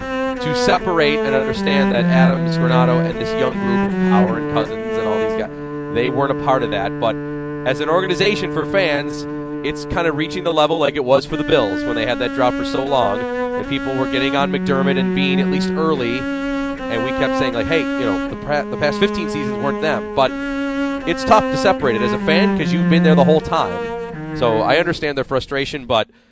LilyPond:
\new Staff \with { instrumentName = "cello" } { \time 4/4 \tempo 4 = 77 c'8 b8 a4 g8 f8 e4 | a8 g8 fis8 d8 a4 d4~ | d1~ | d2~ d8 d'4 cis'8~ |
cis'8 b4 cis'4 fis4.~ | fis8 cis'4 c'4 cis'4 gis8~ | gis2 cis'4 c'4 | gis8 g8 f4 ais4 dis4 | }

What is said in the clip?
To separate and understand that Adams, Granato, and this young group of Power and Cozens and all these guys, they weren't a part of that. But as an organization for fans, it's kind of reaching the level like it was for the Bills when they had that drought for so long, and people were getting on McDermott and Beane at least early, and we kept saying like, hey, you know, the the past 15 seasons weren't them, but it's tough to separate it as a fan because you've been there the whole time. So I understand their frustration, but